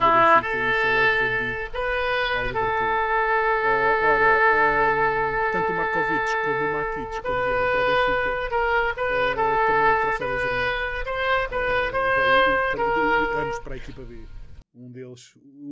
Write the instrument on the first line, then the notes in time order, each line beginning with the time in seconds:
oboe
0.00 E4
0.41 A4
1.73 B4
2.53 A4
7.24 B4
8.50 A#4
8.97 B4
9.36 A4
10.20 B4
11.05 C5
11.51 B4
11.92 C5
12.77 A#4